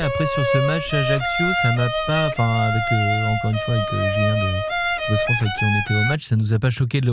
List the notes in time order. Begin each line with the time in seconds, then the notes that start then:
0.01 C#5
0.89 D#5
1.19 F5
1.76 D#5
2.35 F5
3.52 D#5
4.69 F5
4.98 D#5
5.26 G#5
5.44 F#5
5.57 G#5
5.86 F#5